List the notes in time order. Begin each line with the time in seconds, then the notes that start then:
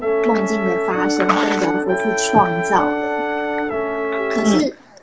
0.00 A3 C#4 A4 E5
0.92 D4 F#5
1.81 C#4 E4
1.88 G5
2.75 D4 F#5
3.70 A3 C#4 E5
4.15 G4